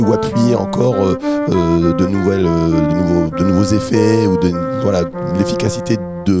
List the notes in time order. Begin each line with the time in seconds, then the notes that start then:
0.00 A3
0.30 G3
0.89 C4
1.21 D4
1.51 E4
1.80 C4
2.12 F4
2.42 E4
2.69 D4
3.31 C4
3.92 A#3
4.51 C4
5.12 F3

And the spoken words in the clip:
ou appuyer encore de nouvelles, de nouveaux, de nouveaux effets ou de voilà l'efficacité de